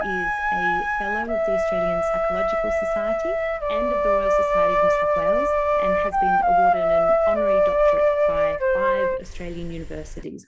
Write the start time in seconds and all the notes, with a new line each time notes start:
0.00 G#5
1.26 E5
3.60 D5
6.11 G5
6.42 F5
6.73 E5
7.35 D5
8.59 C5